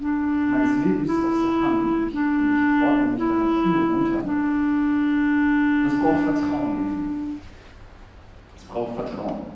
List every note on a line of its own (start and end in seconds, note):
0.00 1.05 D4
1.05 2.11 E4
2.11 3.16 D4
3.16 4.22 E4
4.24 7.40 D4